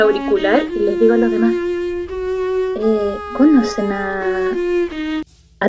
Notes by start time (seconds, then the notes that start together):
0.00 C#4
0.36 D#4
0.68 F4
2.09 F#4
2.81 G#4
4.21 F#4
4.54 F4
4.91 D#4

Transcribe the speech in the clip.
auricular y les digo a los demás. eh, ¿Conocen a, a,